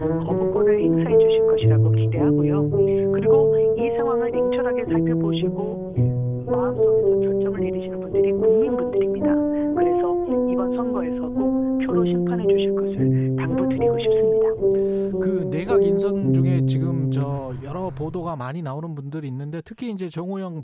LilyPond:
\new Staff \with { instrumentName = "tuba" } { \time 4/4 \tempo 4 = 111 e8 fis8 gis8 e8 a4 a,4 | d4 g4 a4 ais4 | b4 e4 fis4 b,4 | b8 a8 g4 fis4 g8 a8 |
b8 g8 d'4 f'4 b4~ | b4 c'4 f4 g4 | c4 c'8 ais8 a4 g4 | fis4 g4 c2 | }